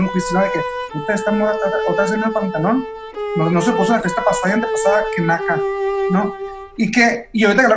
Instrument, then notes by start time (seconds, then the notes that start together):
violin
0.00 B4
0.89 A4
3.14 G#4
3.55 A4
4.04 B4
4.46 A4
5.37 G4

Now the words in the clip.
un juicio de que, usted está otra vez en el pantalón, no, no se puso la fiesta pasada y antepasada, que naca, ¿no? Y que, y ahorita que la